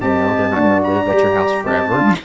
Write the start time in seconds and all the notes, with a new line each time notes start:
0.00 C4 G4 D#5 A5
0.51 D4 F#4 D5
0.83 A#5
1.07 G3 G4
1.64 C4 D#5 A5
1.91 D4 F4 F5